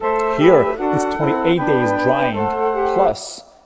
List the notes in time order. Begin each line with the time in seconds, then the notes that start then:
0.00 A3 A4 C5 E5
0.36 G4 B4
0.76 D4 F#4 A4 F#5
1.16 C4 E4
1.56 B3 D4 B4 G5
2.31 A3 A4 C5 F#5
2.72 G4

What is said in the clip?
Here it's 28 days drying plus